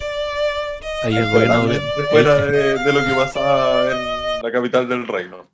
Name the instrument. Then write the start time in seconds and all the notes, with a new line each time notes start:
violin
0.00 D5
0.81 D#5
1.11 F5
1.66 D5
2.53 D#5
2.75 F5
3.35 D5
3.89 D#5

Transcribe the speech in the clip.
Ahí el gobierno. Fuera de, de, lo que pasaba en la capital del reino.